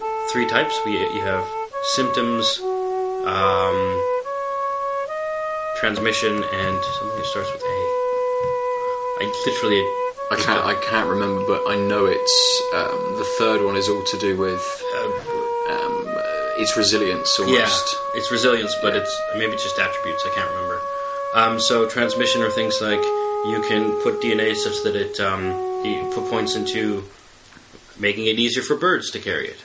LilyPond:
\new Staff \with { instrumentName = "saxophone" } { \time 4/4 \tempo 4 = 71 a'2 cis''4 fis'4 | b'4 cis''4 dis''4 cis''4~ | cis''4 b'2. | cis''4 b'2.~ |
b'4 cis''8 b'8 ais'4 dis''4 | cis''2 dis''4 cis''4~ | cis''2 c''4 gis'4~ | gis'2 fis'2 | }